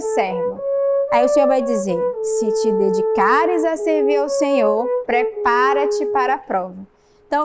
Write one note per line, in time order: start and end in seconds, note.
0.00 0.27 A4
0.27 0.54 B4
0.55 1.07 C#5
1.07 1.58 D5
1.58 1.85 C#5
1.87 2.13 B4
2.13 3.72 A4
3.75 4.24 G#4
4.24 4.77 C#5
4.77 5.04 B4
5.07 5.32 A4
5.32 6.38 G#4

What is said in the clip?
servo. Aí o Senhor vai dizer: se te dedicares a servir ao Senhor, prepara-te para a prova. Então,